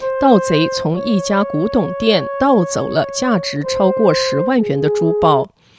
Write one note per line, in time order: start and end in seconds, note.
0.00 0.90 C5
0.93 3.62 C#5
3.62 4.53 C5
4.57 5.45 G#4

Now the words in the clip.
盗贼从一家古董店盗走了价值超过十万元的珠宝。